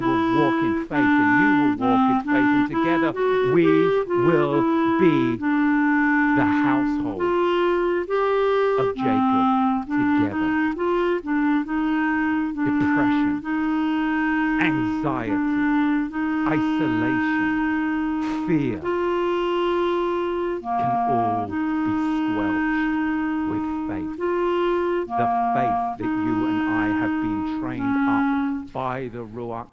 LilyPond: \new Staff \with { instrumentName = "clarinet" } { \time 4/4 \tempo 4 = 67 e'4 d'4 c'8 d'8 e'8 fis'8 | g'8 f'8 e'4 d'2 | f'4 g'4 c'4 d'8 dis'8 | f'8 d'8 dis'4 d'4 dis'4~ |
dis'4 d'4 dis'2~ | dis'4 f'2 ais4 | dis'2. f'4 | ais4 dis'2 cis'4 | }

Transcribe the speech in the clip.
will walk in faith, and you will walk in faith, and together we will be the household of Jacob together depression, anxiety, isolation, fear can all be squelched with faith. The faith that you and I have been trained up by the Ruach